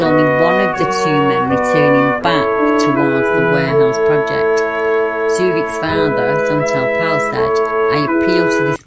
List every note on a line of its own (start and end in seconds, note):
0.00 0.75 B3
0.00 2.20 F#4
0.00 0.74 B4
0.00 0.73 D#5
0.73 1.49 F#3
0.73 1.47 A#4
0.73 1.46 C#5
1.47 2.22 B3
1.47 2.20 B4
1.47 2.22 D5
2.20 2.58 C#4
2.20 8.76 E4
2.20 2.94 A4
2.20 2.95 C#5
2.58 2.94 D4
2.94 3.30 E4
2.94 3.65 G#4
2.94 3.67 B4
3.30 3.66 E3
3.65 5.88 A3
3.65 5.85 A4
3.65 5.86 C#5
5.87 7.34 G#3
5.87 6.59 B4
5.87 7.34 B4
6.59 7.32 E5
7.34 8.07 A3
7.34 8.07 A4
7.34 8.07 C#5
8.07 8.76 E4
8.07 8.76 G#4
8.07 8.76 B4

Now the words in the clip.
only one of the two men returning back towards the warehouse project. Souvik's father, Santal Pal, said, I appeal to this